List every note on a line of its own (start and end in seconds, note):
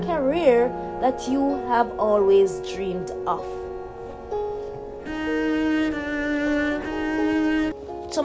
0.00 5.06 A#3
5.06 5.92 D#4
5.92 6.80 D4
6.84 7.72 D#4